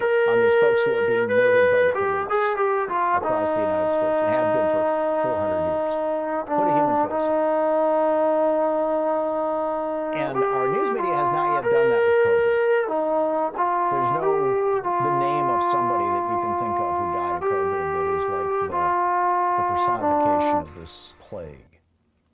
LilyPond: \new Staff \with { instrumentName = "trombone" } { \time 4/4 \tempo 4 = 93 ais'2 b'4 g'8 gis'8 | g'8 f'8 dis'2.~ | dis'2 d'4 dis'4~ | dis'1 |
g'4 f'4 ais'2 | dis'4 f'4 g'4 f'4~ | f'2. g'4~ | g'4 f'2 d'4 | }